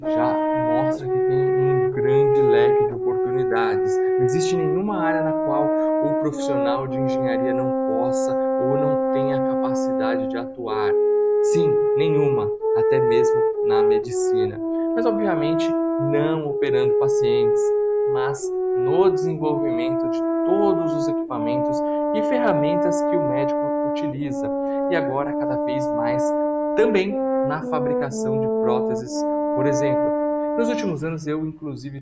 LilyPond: \new Staff \with { instrumentName = "horn" } { \time 4/4 \tempo 4 = 62 dis'4 fis'4 gis'4 fis'4~ | fis'4 dis'4. cis'8 c'4~ | c'2. gis'4~ | gis'4 a'4 gis'8 fis'8 e'4~ |
e'4 gis'2 fis'4 | e'2 d'2~ | d'4 cis'4 d'2 | c'8 b8 a4 d'2 | }